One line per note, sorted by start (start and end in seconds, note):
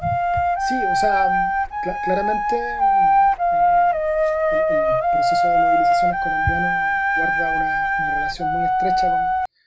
0.00 0.55 F5
0.55 1.66 G5
1.70 2.79 G#5
2.79 3.35 G5
3.37 3.92 F5
3.92 5.01 D#5
5.01 6.11 F5
6.11 8.33 G5
8.37 9.45 F#5